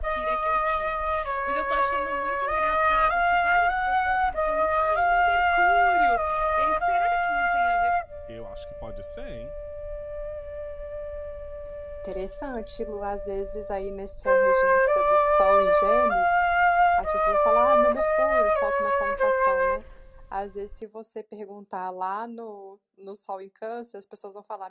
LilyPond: \new Staff \with { instrumentName = "flute" } { \time 4/4 \tempo 4 = 97 dis''2 cis''2 | dis''4 f''4 fis''4 dis''4 | f''2 dis''4 f''4~ | f''4 d''2.~ |
d''1~ | d''2. c''4 | d''2 f''4. dis''8 | d''4 dis''4 cis''4 c''4 | }